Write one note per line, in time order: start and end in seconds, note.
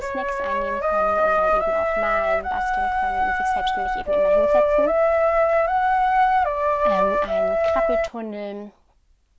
0.00 0.81 C#5
0.81 1.60 D#5
1.60 2.41 E5
2.43 4.05 F#5
4.05 4.86 D5
4.86 5.67 E5
5.67 6.44 F#5
6.44 7.25 D5
7.27 8.08 E5